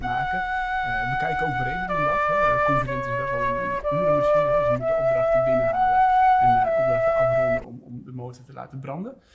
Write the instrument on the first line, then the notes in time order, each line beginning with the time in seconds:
flute
0.01 F#5
1.88 D5
2.86 C#5
3.82 D5
4.79 E5
5.72 F#5
6.64 E5